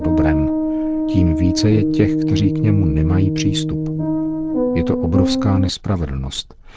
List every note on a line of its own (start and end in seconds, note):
0.00 1.70 D#4
1.73 3.98 D#3
3.98 4.54 D#4
4.54 5.10 B3
5.13 5.69 C4